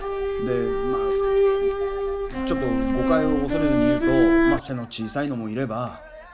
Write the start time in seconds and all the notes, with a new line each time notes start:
0.00 G4
2.32 C4
3.49 D4
4.01 E4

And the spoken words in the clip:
でまあちょっと誤解を恐れずに言うと、まあ、背の小さいのもいれば